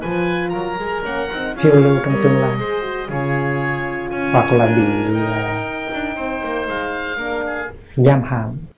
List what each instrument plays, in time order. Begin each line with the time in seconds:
0.00 double bass F3, horn F4, oboe B4 G#5
0.49 double bass F#3, oboe A#4 A#5
0.77 double bass G#3, horn G#4
1.02 double bass A#3, horn C#4, oboe F#5
1.32 double bass C4, horn D#4
1.54 double bass C#4, horn F4, oboe G#4 F5
1.80 oboe C#5
2.06 double bass G3, horn A#4, oboe D#5
2.57 double bass G#3, horn G#4, oboe C5
2.81 horn F#4
3.08 double bass C#3, horn F4, oboe G#4 C#5
4.10 double bass C#4, oboe C#5 G#5
4.63 double bass D4, oboe A#4
5.11 double bass D#4, horn D#4, oboe G5
5.93 double bass D4
6.15 double bass C4, oboe C5
6.44 double bass A#3
6.67 double bass G#3, oboe F5
7.16 double bass A#3, horn D4, oboe A#4
7.46 oboe G#4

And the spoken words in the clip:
phiêu lưu trong tương lai. Hoặc là bị uh, giam hãm